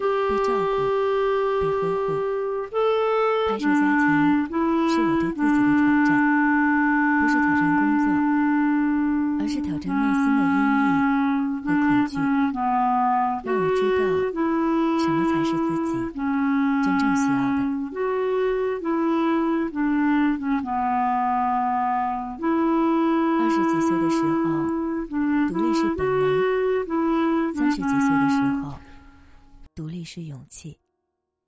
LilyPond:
\new Staff \with { instrumentName = "clarinet" } { \time 4/4 \tempo 4 = 67 g'2. a'4 | d'4 e'4 d'2~ | d'2. cis'4~ | cis'4 d'8 cis'8 b4 fis'4 |
e'2 cis'2 | fis'4 e'4 d'8. cis'16 b4~ | b4 e'2. | d'8 e'8 fis'4 e'8. d'16 cis'4 | }